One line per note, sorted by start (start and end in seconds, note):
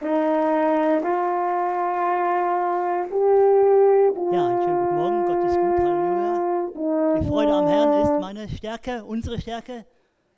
0.01 1.03 D#4
1.03 3.09 F4
3.10 4.14 G4
4.16 6.74 F4
6.75 7.23 D#4
7.23 8.27 D4